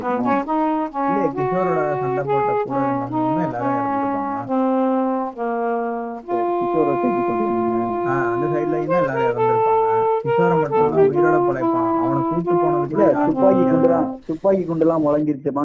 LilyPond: \new Staff \with { instrumentName = "saxophone" } { \time 4/4 \tempo 4 = 135 b8 cis'8 dis'4 cis'4 fis'4~ | fis'4 gis'4 cis'4 dis'4 | cis'2 c'2 | ais2 f'2~ |
f'1 | c''8 ais'8 a'2 ais'4 | a'8 g'8 f'4 e'2 | f'4 e'8 d'8 c'2 | }